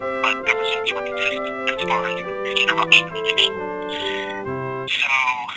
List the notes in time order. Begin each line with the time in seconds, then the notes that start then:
0.00 C4 G4 C5 E5
0.43 A3 A4 F5
0.88 B3 G4 D5 G5
1.11 F5
1.29 C4 E5
1.56 C5
1.75 F3 A4 D5
2.22 G3 G4 B4
2.66 E3 E5
2.86 F4 D5
3.10 A3 E4 A4 C5
3.35 G3
3.53 F#3 D4
4.00 G3 G4 B4
4.44 C3 E4 C5